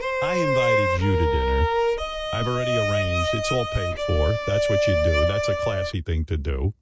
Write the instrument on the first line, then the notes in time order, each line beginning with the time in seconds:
violin
0.00 C5
0.99 A#4
1.97 D#5
3.97 D5